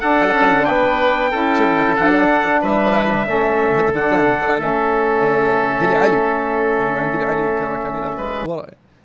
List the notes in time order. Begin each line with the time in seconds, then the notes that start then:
0.00 D4 A4 F#5
0.30 C#4
0.65 B3 B4 G5
1.30 C#4 E4 A4
1.96 D4 F#5
2.61 G3 B4 E5
3.25 A3 C#4 A4
3.92 D3 D4 F#5
4.57 A3 C#4 E5
8.16 G#3 B4